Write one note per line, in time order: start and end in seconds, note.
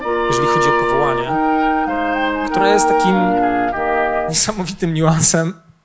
0.00 1.27 A#3
0.00 1.26 F4
0.00 1.24 D5
0.00 1.26 A#5
1.25 3.10 D#4
1.25 1.86 D#4
1.25 1.87 A#4
1.25 1.86 G5
1.86 2.48 G#3
1.86 2.50 C5
1.86 2.14 F5
2.14 2.30 G5
2.33 2.48 G#5
2.50 3.13 A#3
2.50 3.41 A#4
2.50 3.11 G5
3.10 3.74 A#2
3.10 3.72 D4
3.10 3.72 F5
3.41 3.71 G#4
3.71 4.36 D#3
3.71 4.35 A#3
3.71 4.33 G4
3.71 4.34 D#5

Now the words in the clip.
jeżeli chodzi o powołanie, która jest takim niesamowitym niuansem,